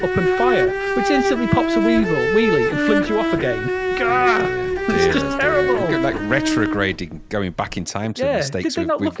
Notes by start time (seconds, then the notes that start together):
0.00 F#4
0.68 G4
1.34 E4
2.03 A4
2.71 D4
3.05 E4
3.41 F#4
4.76 G4
5.13 C#4
5.41 F#4
5.77 E4
6.17 D#4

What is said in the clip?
up and fire, which instantly pops a weevil, wheelie and flings you off again. Gah! Dear, It's dear, just oh terrible. We're like retrograding, going back in time to yeah, mistakes did they we've, not look